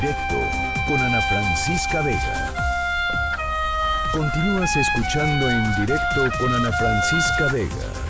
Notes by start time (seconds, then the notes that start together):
0.00 G5
2.53 F5
3.37 D#5
4.19 F5
4.61 G#5
5.02 F#5
5.88 F5
6.29 D#5
6.70 F5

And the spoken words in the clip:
directo con Ana Francisca Vega. Continúas escuchando en directo con Ana Francisca Vega